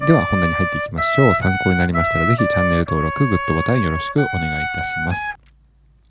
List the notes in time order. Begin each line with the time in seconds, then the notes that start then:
0.00 D5
0.96 E5
1.41 F#5
1.93 E5
2.37 D5
2.86 C#5
4.16 F#5
5.10 G#5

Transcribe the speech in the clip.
では本題に入っていきましょう。参考になりましたらぜひチャンネル登録、グッドボタンよろしくお願いいたします。